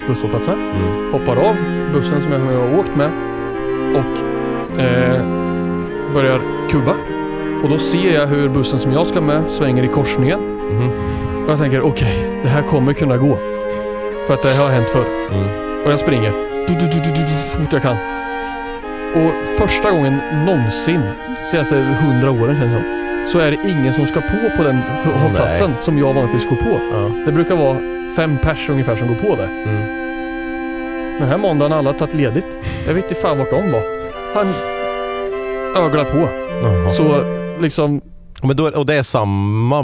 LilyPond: <<
  \new Staff \with { instrumentName = "violin" } { \time 4/4 \tempo 4 = 51 gis'2 g'2 | f'4 ais'2 gis'4~ | gis'2 ais'4 c''4 | cis''4 dis''4 f''4 g''4 |
gis''2 g''4 gis''4 | g''2 gis''4 g''4~ | g''1 | e''4 f''4 e''4 d''4 | }
  \new Staff \with { instrumentName = "violin" } { \time 4/4 dis'4 f'2 e'4 | c'4 f'4 dis'8 cis'8 c'4~ | c'4 dis'2. | ais'4 gis'2 ais'4 |
gis'4 ais'2.~ | ais'4 c''2.~ | c''1~ | c''4 d''4 c''2 | }
  \new Staff \with { instrumentName = "viola" } { \time 4/4 c'2 cis'4 c'8 ais8 | gis2 g4 dis4~ | dis4 c'4 ais4 gis4~ | gis8 e'8 dis'4 cis'2 |
dis'4 ais4 dis'4 f'4 | dis'2 f'2 | e'1 | a'4 g'2 a'4 | }
  \new Staff \with { instrumentName = "cello" } { \time 4/4 gis4 f4 ais,4 c4 | f,4 d4 dis4 gis,4~ | gis,4 gis4 g4 gis4 | ais4 c'4 cis'4 ais4 |
c'4 d'4 dis'4 d'4 | dis'8 d'8 c'8 ais8 gis8 ais8 c'4~ | c'1~ | c'4 b4 c'4 f4 | }
>>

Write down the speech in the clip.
busshållplatserna. Mm. Hoppar av bussen som jag nu har åkt med och eh, börjar kubba. Och då ser jag hur bussen som jag ska med svänger i korsningen. Mhm. Och jag tänker okej, det här kommer kunna gå. För att det har hänt förr. Mm. Och jag springer du, du, du, du, så fort jag kan. Och första gången någonsin, senaste hundra åren känns det som, så är det ingen som ska på på den h- Nej. som jag vanligtvis går på. Ja. Det brukar vara fem pers ungefär som går på där. Mm. Den här måndagen har alla tagit ledigt. Jag vet inte fan vart de var. Han öglar på. Jaha. Så liksom, Men då, och det är samma...